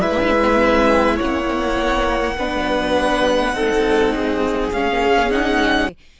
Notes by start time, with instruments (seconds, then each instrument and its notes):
0.00 cello G#3, viola E4, violin B4 E5
1.16 cello A#3, violin C#5 F#5
2.37 cello B3, viola D4, violin B4
3.52 cello C4, viola D#4, violin A4
4.15 violin G#4
4.72 cello C#4, viola C#4, violin F5
5.30 viola D#4, violin F#5